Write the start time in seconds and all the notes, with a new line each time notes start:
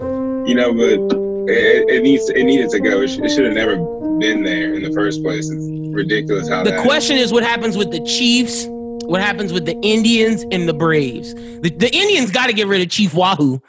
0.00 C4
0.79 G3
1.60 A3
2.39 A#3
2.79 C4
3.20 D4
3.61 A#3
4.00 D#4
4.80 D#3
6.39 A#3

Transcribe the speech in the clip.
you know, but it, it needs it needed to go. It, sh- it should have never been there in the first place. It's ridiculous how. The question is, what happens with the Chiefs? What happens with the Indians and the Braves? The, the Indians got to get rid of Chief Wahoo.